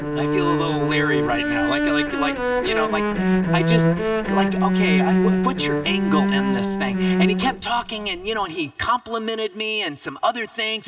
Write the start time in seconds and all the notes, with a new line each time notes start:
0.00 D3
1.30 D4
2.10 C#4
2.36 B3
2.66 A3
2.89 G#3
3.17 F#3
3.46 E3
3.97 A3
4.27 G3
4.50 F#3
5.57 D3
5.86 G3
6.92 F#3